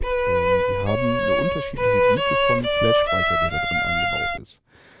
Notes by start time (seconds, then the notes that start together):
0.03 B4
0.86 C#5
1.76 B4
2.17 C#5
2.63 D5
3.07 E5
3.50 F5